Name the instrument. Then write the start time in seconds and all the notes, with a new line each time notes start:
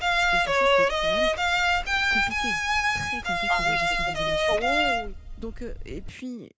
violin
0.00 F5
0.46 C#5
0.90 D#5
1.37 F5
1.86 G5
2.30 G#5
3.24 F5
4.14 D#5
4.60 F5